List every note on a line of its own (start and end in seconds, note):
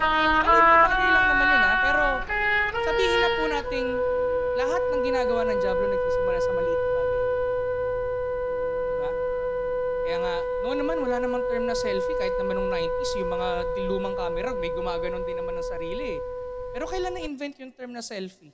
0.00 0.43 D#4
0.45 0.88 E4
0.88 2.25 F#4
2.28 2.73 G#4
2.73 3.63 A#4
3.63 17.27 B4